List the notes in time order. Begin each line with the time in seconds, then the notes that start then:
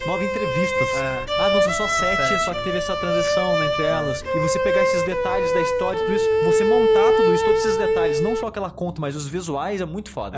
0.00 C5
1.27 D5
1.67 E5
2.52 D5
4.24 C5
5.09 B4
5.92 A4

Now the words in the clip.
Nove entrevistas. É. Ah, não, são só sete, sete. só que teve essa transição né, entre elas. E você pegar esses detalhes da história e tudo isso, você montar tudo isso, todos esses detalhes, não só aquela conta, mas os visuais, é muito foda.